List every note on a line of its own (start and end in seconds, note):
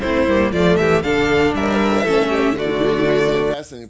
0.00 0.27 A3
0.00 0.27 C4
0.00 0.52 E4
0.00 0.51 C5
0.27 0.52 G3
0.27 0.53 A#3
0.52 0.77 F3
0.52 1.03 A3
0.52 0.78 F4
0.52 0.76 D5
0.76 1.03 E3
0.76 1.04 G4
0.76 1.02 E5
1.02 1.53 D3
1.02 2.05 D4
1.02 1.55 A4
1.02 1.53 F5
1.53 2.04 G3
1.53 2.03 A#4
1.53 2.57 E5
2.03 2.53 A3
2.03 2.56 C#4
2.03 2.28 A4
2.29 2.54 G4
2.53 3.54 D3
2.53 3.54 A3
2.53 3.54 F#4
2.53 3.54 D5